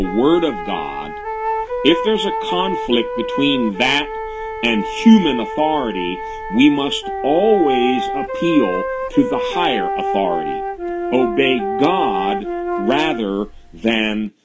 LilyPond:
\new Staff \with { instrumentName = "flute" } { \time 4/4 \tempo 4 = 145 gis'2. a'4 | b'4 a'2 b'4~ | b'4 a'2.~ | a'1~ |
a'4 g'2. | c''2 b'4 g'4~ | g'2 f'2 | g'2 f'2 | }